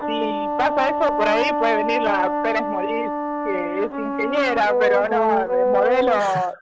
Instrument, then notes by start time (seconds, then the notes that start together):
trombone
0.00 D4
3.90 C#4
4.65 B3
5.06 A3
5.45 B3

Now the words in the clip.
Si pasa eso por ahí puede venir la Pérez Molís, que es ingeniera, pero no, de modelo.